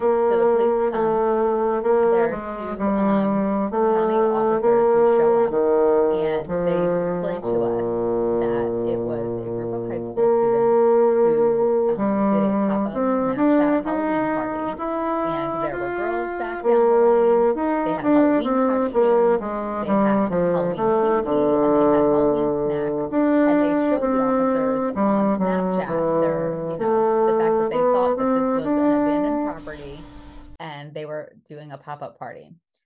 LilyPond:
\new Staff \with { instrumentName = "bassoon" } { \time 4/4 \tempo 4 = 65 ais4 a4 ais8 gis8 g4 | a4 ais4 dis4 f4 | ais,2. ais4~ | ais4 g4 c'8 d'8 dis'4 |
e'4 f'4 ais4 dis'8 d'8 | c'8 ais8 gis8 g8 f8 a8 d4~ | d4 d'4 c'4 g8 fis8 | e4 a4 b8 c'8 d'4 | }